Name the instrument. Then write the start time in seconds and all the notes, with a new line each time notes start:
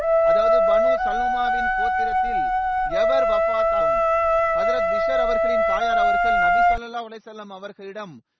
flute
0.00 E5
0.97 F#5
2.89 E5
5.78 F5